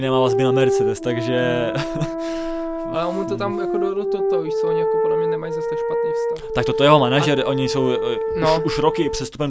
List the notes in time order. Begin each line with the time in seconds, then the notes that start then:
0.00 G4
0.96 E4
3.43 F4
3.94 G4
4.44 A4
5.41 A#4
6.39 A4